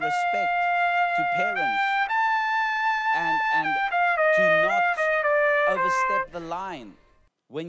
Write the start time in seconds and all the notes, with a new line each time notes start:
0.00 F5
1.55 G5
2.08 A5
3.63 G5
3.91 F5
4.17 D#5
4.69 F5
4.97 D#5
5.23 D5
5.76 C5